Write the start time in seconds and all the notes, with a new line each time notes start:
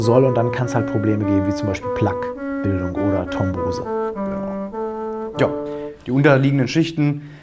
0.00 B3
0.61 C#4
1.20 D4
1.80 B3
2.34 C#4
2.94 D4
3.24 C#4
3.53 B3
3.83 A3
4.14 G3
4.71 A3
5.33 D3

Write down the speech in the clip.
soll. Und dann kann es halt Probleme geben, wie zum Beispiel Plaquebildung oder Thrombose. Genau. Ja, die unterliegenden Schichten